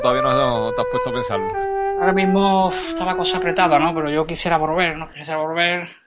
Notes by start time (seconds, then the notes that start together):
0.00 D5
0.53 B4
1.30 A4
1.53 G4
2.56 F#4
2.82 E4
3.06 F#4
3.57 E4